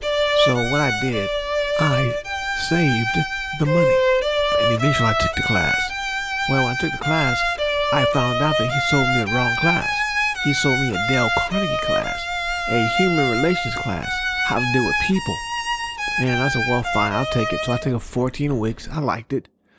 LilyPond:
\new Staff \with { instrumentName = "violin" } { \time 4/4 \tempo 4 = 107 d''4 fis''4 d''2 | g''2~ g''8 c''4 d''8~ | d''8 e''4 fis''4 g''4.~ | g''8 f''4 d''4 dis''4 f''8~ |
f''8 g''4 gis''4 fis''4 f''8~ | f''8 dis''4 f''2~ f''8~ | f''4 fis''4 gis''4 ais''4~ | ais''8 gis''8 g''4 f''8 dis''4. | }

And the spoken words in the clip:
So what I did, I saved the money and eventually I took the class. Well, when I took the class, I found out that he sold me the wrong class. He sold me a Dale Carnegie class, a human relations class, how to deal with people. And I said, well, fine, I'll take it. So I took a 14 weeks. I liked it.